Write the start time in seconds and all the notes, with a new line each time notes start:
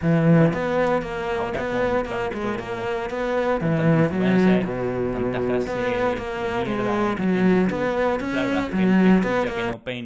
0.01 E3
0.53 B3
1.02 A#3
1.57 B3
2.05 A#3
2.33 G#3
2.59 A#3
3.09 B3
3.60 E3
4.10 F#3
4.64 B2
5.66 B3
6.17 A#3
6.66 G#3
7.18 F#3
7.70 B3
8.19 C#4
8.72 F#3
9.23 B3
9.47 A#3